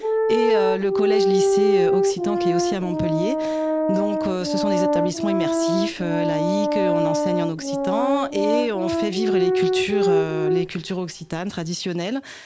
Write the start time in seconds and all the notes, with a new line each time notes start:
0.00 A4
0.80 G4
2.17 F4
2.80 D#4
4.39 D4
5.13 E4
5.98 D4
7.56 C#4
8.29 D4
8.73 E4
9.11 F#4
9.88 G4
10.28 F#4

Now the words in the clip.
et euh, le collège lycée occitan qui est aussi à Montpellier. Donc, euh, ce sont des établissements immersifs, euh, laïques. On enseigne en occitan et on fait vivre les cultures, euh, les cultures occitanes traditionnelles.